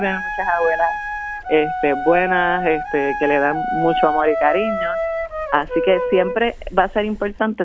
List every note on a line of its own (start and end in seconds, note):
0.00 1.41 G#5
1.43 2.84 F#5
2.84 3.53 G#5
3.53 4.22 F#5
4.22 5.28 E5
5.29 5.46 D#5
5.46 5.63 C#5
5.69 6.39 B4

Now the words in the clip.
tienen muchas abuelas este, buenas, este, que le dan mucho amor y cariño. Así que siempre va a ser importante